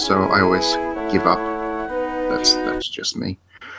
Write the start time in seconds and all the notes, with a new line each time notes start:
0.00 C#4 E4 G#4 G#5
0.47 B3
0.94 A3 C#5 F#5
1.86 B3 D#4 B4
2.36 F#4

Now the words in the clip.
So I always give up. That's that's just me.